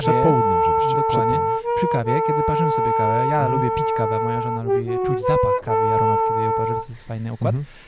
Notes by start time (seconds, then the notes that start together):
0.00 A4
1.61 A#4
2.03 A4
4.61 G4
4.82 F#4
5.20 B4
5.66 A4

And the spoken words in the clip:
Przed południem, żebyście... Dokładnie. Przy kawie, kiedy parzymy sobie kawę. Ja Mhm. lubię pić kawę, moja żona lubi czuć zapach kawy i aromat, kiedy ją parzy. To jest fajny układ. Mhm.